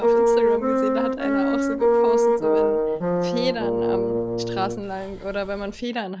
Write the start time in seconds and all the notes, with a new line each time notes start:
0.00 A#3
0.60 C4
1.17 C#4
1.79 A#3
2.39 D#3
2.99 F3
3.57 A#2